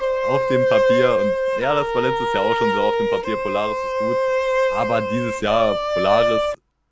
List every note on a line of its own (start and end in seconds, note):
0.00 1.61 C5
1.61 3.23 A#4
3.23 5.41 C5
5.46 6.55 D5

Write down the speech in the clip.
auf dem Papier, und ja, das war letztes Jahr auch schon so, auf dem Papier, Polaris ist gut. Aber dieses Jahr Polaris,